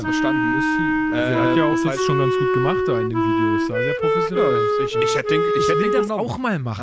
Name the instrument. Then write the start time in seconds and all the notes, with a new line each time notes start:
clarinet
0.00 D#4
1.30 E4
1.93 F#4
3.10 E4
3.70 B4
3.99 A4
4.31 G#4
4.90 A4
5.23 G#4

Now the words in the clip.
verstanden. Das, also er hat ja auch das, das heißt, schon ganz gut gemacht da in dem Video. Das sah sehr professionell ja, aus. Ich, ich, also, ich, hätte ich, ich hätte will das genommen, auch mal machen.